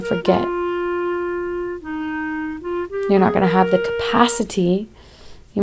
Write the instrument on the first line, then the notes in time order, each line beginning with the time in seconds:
clarinet
0.00 A#4
0.23 F4
1.80 D#4
2.61 F4
2.89 G4
3.13 G#4
3.39 A#4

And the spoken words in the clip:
forget. You're not going to have the capacity. You